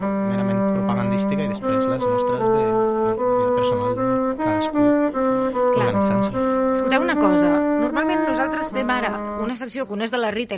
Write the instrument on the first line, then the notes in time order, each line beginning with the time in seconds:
bassoon
0.00 G3
1.61 C4
1.97 B3
2.37 A3
3.16 B3
3.95 C4
4.37 D#4
4.72 D4
5.12 C4
5.52 B3
5.91 G3
6.32 C4
7.13 D4
7.91 D#4
8.71 G#3